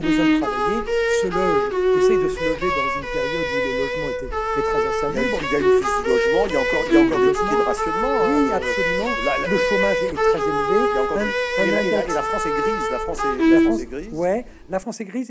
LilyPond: \new Staff \with { instrumentName = "viola" } { \time 4/4 \tempo 4 = 139 dis'4 gis'4 ais'4 gis'4 | fis'4. b'8 cis''4 b'4~ | b'2 a'2 | b'8 cis''8 fis'8 gis'8 ais'4 b'4 |
e'8 fis'8 gis'4 a'2 | b'4 cis''4 b'4. a'8 | gis'2 b'2 | a'2~ a'8 gis'8 e'4 | }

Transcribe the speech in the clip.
besoin de travailler, se logent, essayent de se loger dans une période où le logement était, est très insalubre. Il y, a une, crise du logement, il y a encore, il y a encore des tickets de rationnement. Oui, hein, absolument. le chômage est très élevé. et, la, France est grise, la France est, la, France est grise. Ouais, la France est grise.